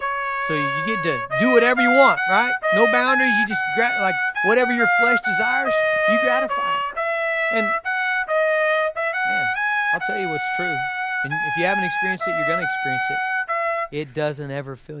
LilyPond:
\new Staff \with { instrumentName = "trumpet" } { \time 4/4 \tempo 4 = 138 cis''2. dis''4 | f''4 fis''4 dis''4 gis''4 | fis''2 gis''8 fis''8 f''4 | fis''4 dis''2 cis''4 |
e''2 fis''4 dis''4~ | dis''8 e''8 fis''4 gis''4 fis''4~ | fis''2 gis''2 | e''4 fis''2 e''4 | }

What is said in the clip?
So you get to do whatever you want, right? No boundaries. You just grat- like whatever your flesh desires, you gratify it. And man, I'll tell you what's true. And if you haven't experienced it, you're going to experience it. It doesn't ever fill